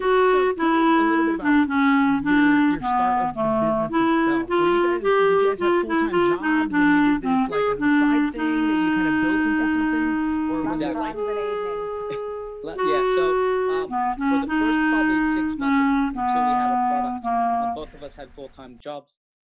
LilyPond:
\new Staff \with { instrumentName = "clarinet" } { \time 4/4 \tempo 4 = 108 fis'4 e'4. d'8 cis'4 | d'4 b4 a4 e'4 | f'4 g'4 f'8 e'8 f'8 dis'8 | d'4 c'8 gis'8 d'4 dis'4~ |
dis'1 | gis'2. fis'4~ | fis'4 b8 cis'8 dis'2 | cis'4 b2 ais4 | }